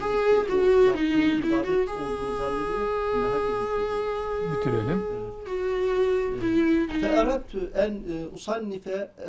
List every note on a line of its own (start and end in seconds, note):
0.00 0.47 G#4
0.48 0.93 F#4
0.93 1.40 D#4
1.42 1.63 E4
1.63 1.87 F#4
1.87 5.46 G#4
5.46 6.39 F#4
6.41 6.88 E4
6.88 7.34 D#4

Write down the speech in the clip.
birlikte o yaptığını ibadet olduğunu zannederek günaha girmiş oluyor. Bitirelim. Evet. فَاَرَدْتُ en usannife